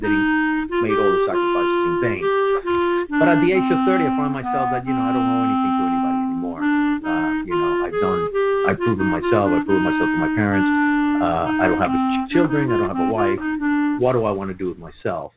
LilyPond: \new Staff \with { instrumentName = "clarinet" } { \time 4/4 \tempo 4 = 137 dis'4. f'8 g'4 f'4~ | f'4 g'4 f'4 d'4 | c'2 b4 c'4~ | c'2. d'4 |
dis'4 f'4 gis'4 g'4 | f'8 dis'8 f'8 d'8 dis'2 | d'2 dis'4 c'4 | d'8 dis'8 f'8 c'8 f'8 dis'8 d'4 | }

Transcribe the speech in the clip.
they didn't made all the sacrifices in vain. But at the age of 30, I find myself that, you know, I don't owe anything to anybody anymore. Uh, you know, I've done, I've proven myself, I've proven myself to my parents. Uh, I don't have ch- children, I don't have a wife. What do I want to do with myself?